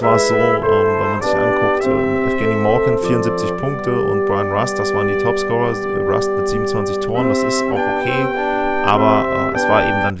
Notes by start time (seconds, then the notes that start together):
0.00 G#3 E4 B4 E5
0.61 A3 A4 C5
1.20 B3 D4 G4 D5
1.79 C4 E5
2.41 A3 A4
3.01 F3 D5
3.58 G3 B3 G4
7.13 C4 E5
7.73 B3 D4 G5
8.05 C4
8.35 D4
8.92 C4 E5
9.52 B3 D4 G5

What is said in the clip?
war es so, ähm, wenn man sich anguckt, ähm, Evgeny Malkin 74 Punkte und Brian Rust, das waren die Topscorer. Rust mit 27 Toren, das ist auch okay. Aber äh, es war eben dann,